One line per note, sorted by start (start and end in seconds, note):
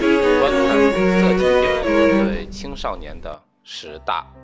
0.00 0.22 C#4
0.00 0.20 E4
0.00 0.47 G#4
0.00 1.38 C#5
0.20 0.46 B3
0.20 0.43 D#4
0.47 0.69 A#3
0.47 0.91 C#4
0.47 0.70 F#4
0.69 0.92 G#3
0.69 0.93 G#4
0.91 1.40 F#3
0.91 1.83 F#4
0.91 1.38 A#4
1.38 1.63 B3
1.38 1.84 B4
1.38 1.82 D#5
1.65 1.86 A#3
1.82 2.09 G#3
1.82 2.30 E4
1.82 2.32 A#4
1.82 2.28 C#5
2.11 2.34 G3